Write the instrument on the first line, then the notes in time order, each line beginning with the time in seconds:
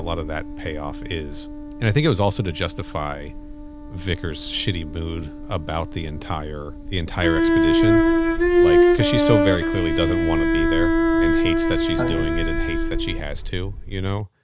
viola
0.00 D4
7.21 E4
8.38 F4
8.98 D4
9.59 E4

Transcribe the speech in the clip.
lot of that payoff is. And I think it was also to justify Vickers' shitty mood about the entire the entire expedition. Like cuz she so very clearly doesn't want to be there and hates that she's Right. doing it and hates that she has to, you know?